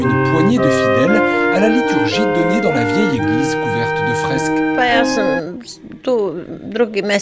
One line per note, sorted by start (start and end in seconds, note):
0.00 0.53 C3
0.00 0.53 D#4
0.00 0.53 G4
0.00 0.54 C5
0.54 1.07 C4
0.54 1.05 G4
0.54 1.31 C5
0.54 1.06 D#5
1.05 1.58 D4
1.05 1.58 F4
1.05 1.57 F5
1.31 2.09 A#4
1.57 2.10 D#4
1.57 1.83 D#4
1.57 2.10 G5
1.83 2.09 D4
2.09 2.61 G#3
2.09 2.64 D#4
2.09 2.62 C5
2.09 3.16 F5
2.61 3.13 A#3
2.61 4.87 A#4
2.67 3.19 D4
3.17 4.35 D#3
3.17 5.39 D#4
3.17 4.88 G5
4.35 4.87 D#4
4.88 5.39 C4
4.88 5.39 C5
4.88 5.39 G#5